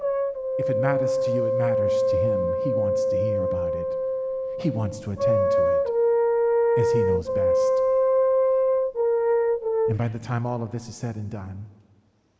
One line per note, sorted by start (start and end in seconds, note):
0.00 0.34 C#5
0.34 5.16 C5
5.16 5.85 C#5
5.85 7.23 A#4
7.25 8.94 C5
8.94 9.61 A#4
9.61 9.96 A4